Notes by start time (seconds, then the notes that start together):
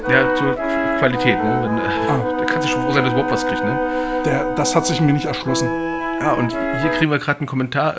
0.00 B3 D#4 F#4 B4
0.56 C#4 E4 G#4 E5
1.08 B3 D#4 B4 F#5
1.37 A3
1.64 G#3 E4 G#5
1.93 A3
2.18 B3 D#4 F#5
5.43 E3 E4 G#5
5.97 E4
6.23 D#4
6.48 C#4 G#4 E5
6.78 B3 D#4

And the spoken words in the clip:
ja, zur Qu- Qualität, ne? Wenn, äh, Ah. Da kannst du schon froh sein, dass du überhaupt was kriegst, ne? Der, das hat sich mir nicht erschlossen. Ah, und hier kriegen wir gerade einen Kommentar.